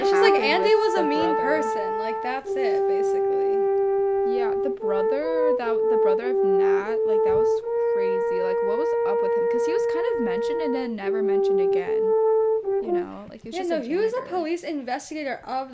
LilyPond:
\new Staff \with { instrumentName = "horn" } { \time 4/4 \tempo 4 = 147 g'4 a'2.~ | a'2 g'2~ | g'2.~ g'8. a'16~ | a'8. b'4 a'4. g'8.~ |
g'8. a'2 ais'4~ ais'16~ | ais'1~ | ais'2. g'4~ | g'4 a'2 g'8 f'8 | }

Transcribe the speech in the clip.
it's just like Andie was a mean brother? person. Like that's it, basically. Yeah, the brother that the brother of Nat, like that was crazy. Like what was up with him? Because he was kind of mentioned and then never mentioned again. You know, like he was yeah, just no, a he was a police investigator of